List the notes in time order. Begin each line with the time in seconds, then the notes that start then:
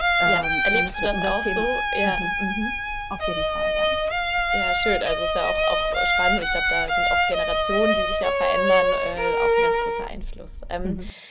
0.00 F5
0.42 G5
0.94 G#5
3.19 D#5
4.10 F5
5.05 D#5
5.94 F5
6.41 F#5
6.88 F5
7.33 D#5
8.22 C#5
9.16 A#4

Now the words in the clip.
Ja, ähm, erlebst du das, das auch Thema. so? Ja. Mhm. mhm. Auf jeden Fall, ja. Ja, schön. Also ist ja auch, auch spannend und ich glaube, da sind auch Generationen, die sich ja verändern, äh, auch ein ganz großer Einfluss. Ähm, mhm.